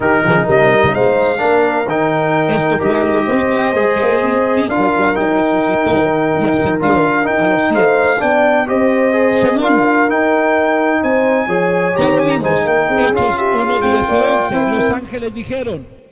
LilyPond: <<
  \new Staff \with { instrumentName = "trumpet" } { \time 4/4 \tempo 4 = 128 ais'4 dis''4 f''2 | g''2 dis''2~ | dis''2 f''4 g''4~ | g''2~ g''8 f''4 g''8~ |
g''8 f''4 g''4 dis''4.~ | dis''8 f''4 g''2 gis''8~ | gis''4. ais''8 gis''16 ais''16 gis''8 g''4 | f''8 e''8 f''8 g''2~ g''8 | }
  \new Staff \with { instrumentName = "horn" } { \time 4/4 g'8 gis'8 ais'4 c''4 ais'4~ | ais'2. c''4~ | c''2 ais'2~ | ais'1~ |
ais'8 c''4 d''4 c''4.~ | c''8 ais'2. c''8~ | c''8 cis''2 c''8 ais'8 gis'8~ | gis'8 g'8 gis'4 d''4 c''8 ais'8 | }
  \new Staff \with { instrumentName = "trombone" } { \time 4/4 dis'2. d'4 | dis'2 g'2 | gis'2 f'4 dis'4~ | dis'2~ dis'8 f'4 dis'8~ |
dis'4. d'4 g'4 gis'8~ | gis'8 f'4 dis'2~ dis'8~ | dis'8 gis'4 g'4 dis'4. | f'2. e'4 | }
  \new Staff \with { instrumentName = "tuba" } { \time 4/4 dis8 f8 g4 gis4 ais4 | dis2 dis'4 c'4 | gis8 ais8 c'4 d'4 dis'4~ | dis'8 dis4 dis'8 dis8 d'4 dis'8~ |
dis'8 a4 b4 c'4.~ | c'8 d'4 dis'2 c'8~ | c'8 f4 dis4 gis8 ais8 c'8 | cis'4. c'8 ais4 c'4 | }
>>